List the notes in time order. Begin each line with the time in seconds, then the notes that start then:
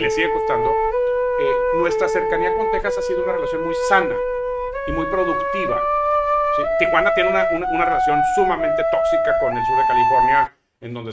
0.00 A4
0.91 B4
1.87 A4
2.83 B4
4.73 C#5
5.68 D5
6.63 E5
7.60 F#5
8.56 E5
9.51 A5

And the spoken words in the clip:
Y le sigue costando. Eh, nuestra cercanía con Texas ha sido una relación muy sana y muy productiva. ¿sí? Tijuana tiene una, una- una relación sumamente tóxica con el sur de California, en donde